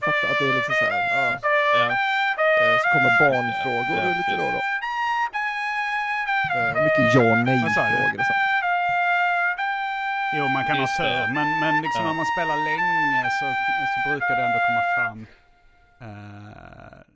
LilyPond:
\new Staff \with { instrumentName = "trumpet" } { \time 4/4 \tempo 4 = 127 d''4. dis''8 f''4 d''4 | g''4 dis''4 f''4 g''4~ | g''2~ g''16 ais''4 gis''8.~ | gis''4~ gis''16 g''8 f''8 dis''4 f''8 g''16~ |
g''16 gis''4 g''4 f''4.~ f''16~ | f''16 g''2.~ g''8. | a''4 ais''2 a''4 | g''2 f''2 | }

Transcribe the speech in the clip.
fattar att det är liksom så här, ja, Ja, eh, så kommer barnfrågor Ja, lite då och då. Eh, Och mycket ja nej Vad sa du? frågor och sånt. Jo, man kan Just ha tur. Men, men liksom Ja. när man spelar länge så, så brukar det ändå komma fram. Eh,